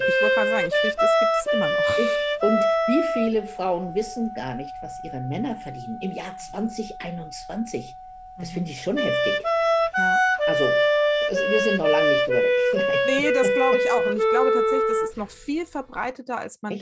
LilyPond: \new Staff \with { instrumentName = "clarinet" } { \time 4/4 \tempo 4 = 127 c''4. d''8 e''4 d''4~ | d''4 e''2 fis''4~ | fis''1~ | fis''1~ |
fis''2. d''4 | e''4 fis''4 d''2 | cis''4 d''4 b'4 cis''4 | b'2 a'2 | }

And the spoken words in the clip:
Ich wollte gerade sagen, ich fürchte, das gibt es immer noch. Ich, und wie viele Frauen wissen gar nicht, was ihre Männer verdienen im Jahr 2021? Das finde ich schon heftig. Ja. Also, wir sind noch lange nicht drüber weg. Nein. Nee, das glaube ich auch. Und ich glaube tatsächlich, das ist noch viel verbreiteter, als man echt?